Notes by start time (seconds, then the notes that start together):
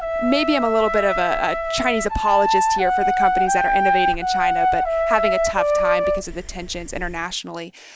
0.00 E5
2.09 A5
2.78 F#5
3.46 G5
4.19 F#5
4.84 E5
5.54 D5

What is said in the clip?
maybe I'm a little bit of a, a, Chinese apologist here for the companies that are innovating in China, but having a tough time because of the tensions internationally.